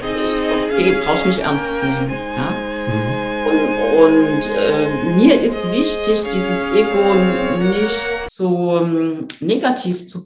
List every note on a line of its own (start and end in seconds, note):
0.00 0.69 C4
0.00 0.71 D#4
0.00 1.39 G#4
0.00 0.69 D#5
0.69 1.39 C#4
0.69 2.09 C#4
0.69 1.38 F5
1.39 2.07 A#3
1.39 2.08 A#4
1.39 2.07 G5
2.07 6.23 G#3
2.07 5.54 D#4
2.07 6.22 C5
2.07 5.51 G#5
5.51 7.59 G#4
5.51 6.20 D#5
6.22 6.91 C#4
6.22 8.29 C#5
6.22 7.59 F5
6.91 7.60 C4
7.59 8.29 A#3
7.59 8.28 A#4
7.59 8.28 F#5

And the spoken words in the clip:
ich, okay, brauchst nicht ernst nehmen. Ja? Mhm. Und, und äh, mir ist wichtig, dieses Ego nicht so ähm, negativ zu mhm.